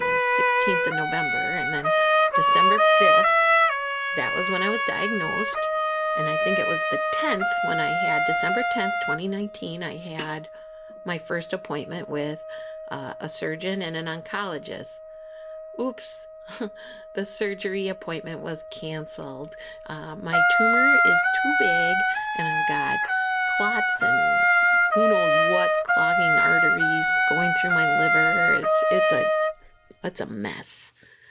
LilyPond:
\new Staff \with { instrumentName = "trumpet" } { \time 4/4 \tempo 4 = 65 b'4 fis''4 dis''8 cis''8 dis''8 e''8 | cis''2 dis''2 | f''2 dis''2~ | dis''1~ |
dis''1~ | dis''2 f''4 fis''4 | gis''4 fis''4 f''4 dis''4 | f''4 fis''4 f''4 dis''4 | }